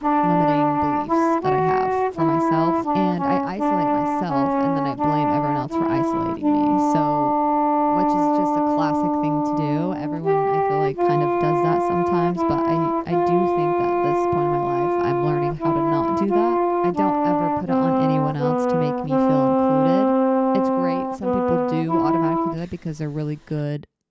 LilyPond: \new Staff \with { instrumentName = "saxophone" } { \time 4/4 \tempo 4 = 85 d'4. e'8 fis'4 e'4 | d'8 cis'8 d'4 cis'4 d'4 | e'4 d'2.~ | d'2~ d'8 g'4 f'8~ |
f'4. e'4 f'4.~ | f'2 e'4 f'4 | d'4 c'4 b4 c'4~ | c'2 b4 e'4 | }